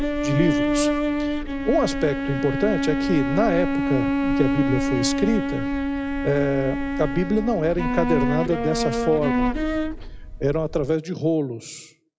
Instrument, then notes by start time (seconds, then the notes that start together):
viola
0.00 D4
1.46 C#4
7.77 B3
8.50 A#3
9.21 B3
9.55 D#4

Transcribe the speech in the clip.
de livros. Um aspecto importante é que, na época em que a Bíblia foi escrita, é, a Bíblia não era encadernada dessa forma, eram através de rolos.